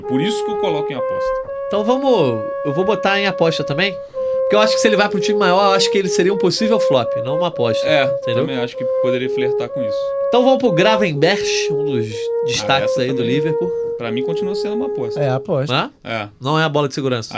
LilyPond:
\new Staff \with { instrumentName = "horn" } { \time 4/4 \tempo 4 = 124 gis'2 c''4 cis''4~ | cis''1~ | cis''8 c''2 gis'4 ais'8~ | ais'8 gis'8 ais'8 c''4 cis''8 c''8 cis''8~ |
cis''4 c''8 ais'8 c''4 gis'4 | cis''2 c''4 gis'4~ | gis'4 ais'4 c''4 ais'4~ | ais'4 gis'2. | }